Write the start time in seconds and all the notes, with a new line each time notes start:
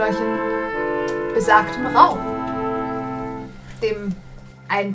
0.00 A3 E4 A4 C5
0.70 D3 F4 B4
1.41 E3 E4 G#4
1.75 D4
2.10 A2 C4 E4 A4